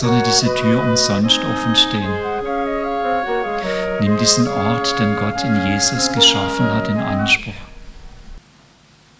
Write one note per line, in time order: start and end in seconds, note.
0.00 0.41 A#3
0.00 1.21 F#4
0.00 0.41 C#5
0.00 0.40 F#5
0.40 1.21 B3
0.40 1.22 B4
0.40 1.21 D#5
1.21 2.01 C4
1.21 2.01 D#4
1.21 2.01 D#5
1.21 2.22 G#5
2.01 2.41 G#3
2.01 3.22 G#4
2.01 2.41 C5
2.22 2.42 F#5
2.41 3.01 C#4
2.41 4.04 C#5
2.41 2.65 F5
2.65 2.84 D#5
2.84 3.23 F5
3.02 3.23 C4
3.22 3.45 A#3
3.22 3.42 F#4
3.22 3.43 F#5
3.42 3.61 G#3
3.42 3.62 G#4
3.42 3.63 F5
3.61 4.01 F#3
3.61 4.03 A#4
3.61 4.43 D#5
4.03 4.45 G#3
4.03 5.34 G#4
4.03 4.44 C5
4.43 5.36 C#3
4.43 5.34 C#5
4.43 6.55 F5
5.34 6.94 C#4
5.34 5.95 C#4
5.34 6.14 G#4
5.95 6.15 C4
6.15 6.35 A#3
6.15 6.95 A#4
6.36 6.56 G#3
6.56 6.93 F#3
6.56 7.37 D#5
6.93 7.33 G#3
6.93 7.35 C4
6.93 7.16 G#4
7.18 7.38 F#4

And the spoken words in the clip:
doch nicht diese Tür umsonst offen stehen. Nimm diesen Ort, den Gott in Jesus geschaffen hat, in Anspruch.